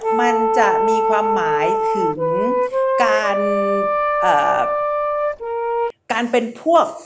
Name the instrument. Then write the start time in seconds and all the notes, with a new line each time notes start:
saxophone
0.00 A4
2.16 B4
2.70 C5
3.20 D5
5.39 A#4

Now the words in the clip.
มันจะมีความหมายถึงการการเป็นพวก